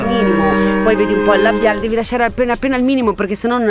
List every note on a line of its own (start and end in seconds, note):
0.00 0.92 G3
0.00 0.21 A#3
0.00 0.91 A#4
0.00 0.91 C#5
0.21 1.80 D#4
0.92 1.83 G#3
0.92 1.83 G#4
0.92 1.84 C5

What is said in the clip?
al minimo. Poi vedi un po' il labiale, devi lasciare appena appena il minimo, perché sennò non